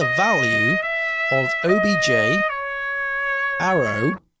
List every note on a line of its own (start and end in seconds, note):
0.00 0.82 D#5
0.82 1.65 E5
1.67 2.48 D#5
2.48 4.15 C#5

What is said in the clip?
the value of obj arrow